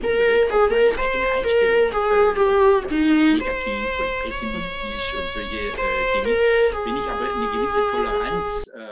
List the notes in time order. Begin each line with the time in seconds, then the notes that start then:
0.03 A#4
0.50 G#4
0.70 A#4
0.97 C5
1.44 A#4
1.91 G#4
2.35 G4
2.91 D#4
3.39 C5
4.30 C#5
5.77 C5
6.24 A#4
6.72 G#4